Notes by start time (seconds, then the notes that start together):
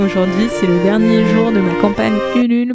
0.00 A#2 D4 F4 D5
0.22 C3 D#4
0.49 D3 F4 A#4
0.72 D#3
0.96 F3 A4 C5
1.22 D#4
1.44 A#2 D4 F4 A#4
1.94 C4 G4 C5 D#5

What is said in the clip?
aujourd'hui, c'est le dernier jour de ma campagne Ulule